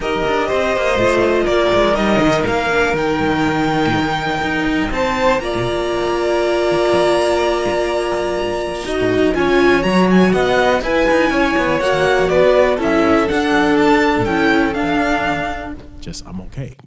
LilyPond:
<<
  \new Staff \with { instrumentName = "violin" } { \time 4/4 \tempo 4 = 122 dis''2. d''4 | dis''4 f''4 g''2~ | g''2 a''4 ais''4~ | ais''1~ |
ais''2. gis''4 | ais''8 gis''8 fis''4 gis''2 | fis''4 d''4 e''4 fis''4 | a''4 g''4 f''2 | }
  \new Staff \with { instrumentName = "violin" } { \time 4/4 ais'4 c''2 ais'4~ | ais'1~ | ais'2 c''4 d''4~ | d''1~ |
d''2 dis''4 cis''4~ | cis''4 dis''4 b'4 cis''4~ | cis''4 b'4 a'2~ | a'1 | }
  \new Staff \with { instrumentName = "viola" } { \time 4/4 g'2 f'2 | dis'4. d'8 dis'2~ | dis'2. f'4~ | f'1~ |
f'2 fis'4 f'4 | fis'2 e'2 | fis'2 e'4 d'4~ | d'4 e'4 d'2 | }
  \new Staff \with { instrumentName = "cello" } { \time 4/4 dis'8 d'8 c'8 ais8 a4 ais8 gis8 | g8 dis8 ais4 dis2~ | dis4 dis'4 c'4 ais4~ | ais1~ |
ais2 dis'4 cis'4 | fis4 b4 e'8 dis'8 cis'8 b8 | ais4 b4 cis'4 d'4~ | d'4 cis'4 d'2 | }
>>